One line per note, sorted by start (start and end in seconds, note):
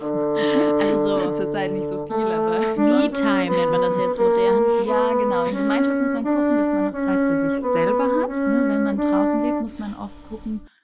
0.00 2.07 D3
2.08 2.75 A3
2.75 3.10 D4
3.11 3.45 C#4
3.46 4.15 B3
4.17 4.85 A#3
4.85 5.51 B3
5.51 6.20 C#4
6.23 6.92 D4
6.92 7.61 C#4
7.61 8.26 B3
8.26 8.95 C#4
8.96 9.65 D4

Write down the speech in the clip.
Also so Zurzeit nicht so viel, aber Me-Time nennt man das jetzt modern. Ja, genau. In Gemeinschaft muss man gucken, dass man noch Zeit für sich selber hat. Ne? Wenn man draußen lebt, muss man oft gucken,